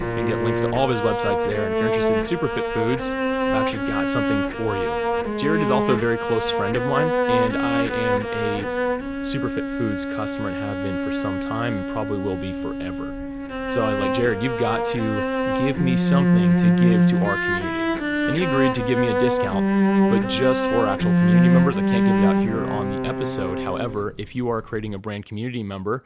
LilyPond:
\new Staff \with { instrumentName = "cello" } { \time 4/4 \tempo 4 = 80 ais,4 ais4 a4 ais4 | c'4 cis'4 ais4 gis4 | ais4 b4 cis'8 b8 ais8 b8 | cis'1~ |
cis'2 c'4 ais4 | c'4 f2 f'8 e'8 | d'8 c'8 b4 g4 c'4 | f4 g4 c2 | }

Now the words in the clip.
You can get links to all of his websites there. And if you're interested in Superfit Foods, I've actually got something for you. Jared is also a very close friend of mine, and I am a Superfit Foods customer and have been for some time and probably will be forever. So I was like, Jared, you've got to give me something to give to our community. And he agreed to give me a discount, but just for actual community members. I can't give it out here on the episode. However, if you are creating a brand community member,